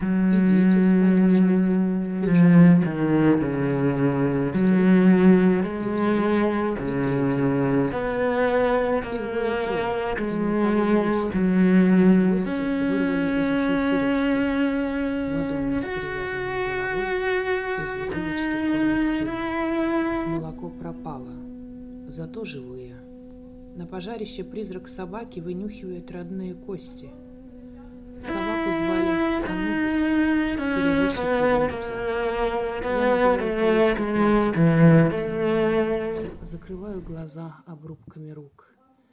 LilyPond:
\new Staff \with { instrumentName = "cello" } { \time 4/4 \tempo 4 = 53 fis2 f8 dis8 cis4 | fis4 gis4 cis4 b4 | ais4 gis4 fis4 cis'4~ | cis'2 fis'2 |
dis'4 e'4 b2~ | b1~ | b4 e'4 dis'4 cis'8 b8 | ais4 b8 a8 gis8 e8 a4 | }